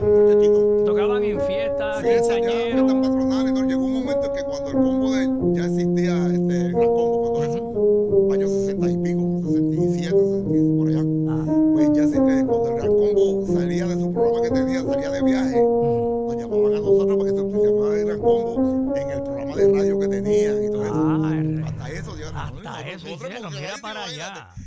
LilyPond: \new Staff \with { instrumentName = "tuba" } { \time 4/4 \tempo 4 = 89 gis2 cis'4 ais4 | c'2 cis'4 c'4 | f2 ais4. gis8 | g4 f4 dis8 f8 g8 dis8~ |
dis4 dis'8 d'8 c'8 ais8 gis8 g8 | f4 ais8 c'8 cis'8 c'8 ais4~ | ais8 gis8 g4 gis4 ais8 c'8 | cis'4 g4 gis4 dis4 | }